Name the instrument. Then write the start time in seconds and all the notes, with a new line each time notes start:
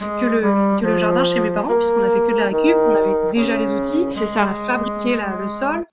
bassoon
0.00 G#3
0.41 G3
0.82 F3
1.67 A#3
2.50 D#3
3.34 C#3
4.15 G#3